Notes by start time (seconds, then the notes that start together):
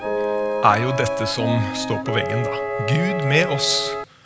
0.00 G#3 D#4 C5 G#5
0.67 C#4 E4 C#5
1.35 C4 D#4 D#5
2.03 C#4 G#4 C#5 E5